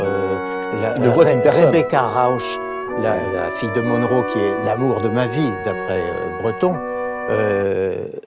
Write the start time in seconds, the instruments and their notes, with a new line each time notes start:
0.00 tuba F#3, trombone C#4, horn A#4, trumpet F#5
0.96 tuba G#3, trombone B3, horn B4, trumpet E5
1.90 tuba A#3, trombone F#4, horn F#4, trumpet C#5
2.38 trombone E4
2.87 tuba B3, trombone D4, trumpet D5
3.34 tuba C#4, trombone E4
3.60 horn A#4
3.83 tuba D4, trombone F#4, horn B4
4.29 tuba E4
4.78 tuba F#4, horn A#4, trumpet C#5
5.70 tuba F#3
6.69 tuba B3, horn B4, trumpet D5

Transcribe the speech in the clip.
euh, la, Rebecca Rausch, la, fille de Monroe, qui est l'amour de ma vie, d'après euh, Breton, euh,